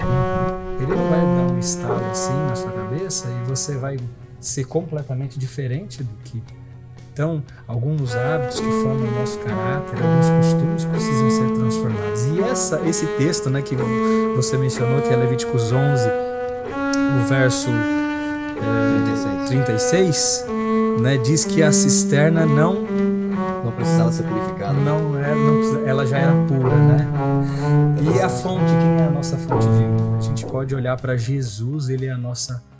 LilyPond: \new Staff \with { instrumentName = "double bass" } { \time 4/4 \tempo 4 = 63 fis4 f4 fis2 | b,1~ | b,8 b8 a8 gis8 fis8 e4 a8~ | a8 gis8 fis8 gis4 a4 ais8~ |
ais8 b4 cis'4 d'4 cis'8~ | cis'8 b4 a4 g4 a8 | g8 fis8 e8 fis8 gis8 a4 e8 | d8 cis8 d8 b,8 e4 a,4 | }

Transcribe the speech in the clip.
Uhum. Ele não vai dar um estalo assim na sua cabeça e você vai ser completamente diferente do que. Então, alguns hábitos que formam o nosso caráter, alguns costumes precisam ser transformados. E essa, esse texto, né, que você mencionou, que é Levíticos 11, o verso é, 36. 36, né, diz que a cisterna não Não precisava ser purificada. né? não era, não ela já era pura, né? E a fonte, quem é a nossa fonte de vida? A gente pode olhar para Jesus, ele é a nossa